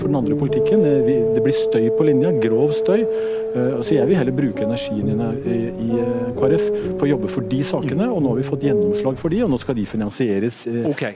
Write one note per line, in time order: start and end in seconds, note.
0.00 0.20 F#3
0.20 0.43 D3
0.47 3.85 A3
3.85 4.07 G#3
4.09 4.54 F#3
4.54 4.99 C#4
5.01 5.43 C#3
5.43 5.89 F#3
5.89 6.34 B3
6.35 6.81 G#3
6.83 8.19 F#3
8.20 8.62 C#3
8.62 9.07 G#3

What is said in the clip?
for den andre politikken. Det, det blir støy på linja, grov støy. Eh, så jeg vil heller bruke energien i, eh, KrF på å jobbe for de sakene. Mm. Og nå har vi fått gjennomslag for de, og nå skal de finansieres eh, okay.